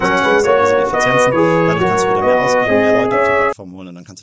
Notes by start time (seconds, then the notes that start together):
0.00 F#3 C#4 A#4 F#5
0.22 G#3 B4
0.43 A#3 F#4 C#5
0.89 B3 B4 D#5
1.31 E3 G#4 C#5
1.79 F#3 F#4 A#4
2.20 B3 B4 D#5
2.65 C4 G#4 D#5
3.10 C#4 C#5 E5